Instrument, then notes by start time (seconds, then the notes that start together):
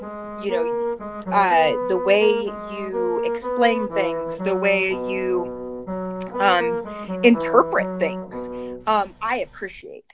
bassoon
0.00 G#3
0.48 A#3
0.99 G#3
1.25 F#3
1.47 B3
2.19 A#3
2.45 G#3
2.91 A#3
3.41 B3
3.88 E3
4.37 F#3
4.88 B2
5.86 F#3
6.31 B3
6.58 A#3
6.84 G#3
7.07 F#3
7.32 E3
7.77 F#3
8.29 B2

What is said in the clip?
you know uh the way you explain things, the way you um interpret things um I appreciate.